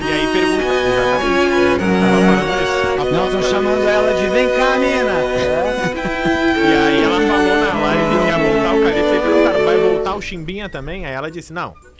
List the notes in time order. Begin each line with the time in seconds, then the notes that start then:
0.00 D#4 F#4 D#5 A#5
0.59 B3 G#5
1.17 C#4 F4 C#5
1.51 B4
1.78 F#3 C#4 A#4 F#5
2.38 A#3 F#4 C#5
2.98 B3 B4 D#5
5.64 F#5
5.93 E4 G5
6.54 C#4 A4
7.11 D4 F#5
7.71 G#3 B4 E5
8.32 A3 C#4 A4
8.90 B3 D4 D5
9.22 E4 G#4
9.50 A3 F#4 A4